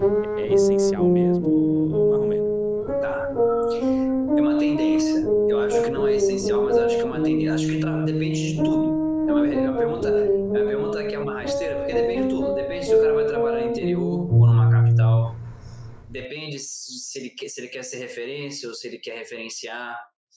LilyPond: \new Staff \with { instrumentName = "tuba" } { \time 4/4 \tempo 4 = 126 gis4 g4 f4 dis4 | gis2 cis'4 ais4 | c'4 d'4 dis'4 gis4 | ais8 gis8 g8 gis8 ais4 dis4~ |
dis2 dis'4. d'8 | c'8 ais8 gis8 g8 gis2 | cis'4 ais8 c'8 cis'4 a4 | ais4 f4 ais,2 | }